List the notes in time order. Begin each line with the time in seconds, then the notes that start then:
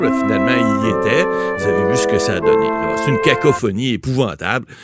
0.00 C4 E4 E5
0.80 F#3 A4 D5
1.59 G#3 B3 E4
2.39 A3 C5
3.19 F4 A4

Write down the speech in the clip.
Ben, finalement, il y était. Vous avez vu ce que ça a donné. C'est une cacophonie épouvantable.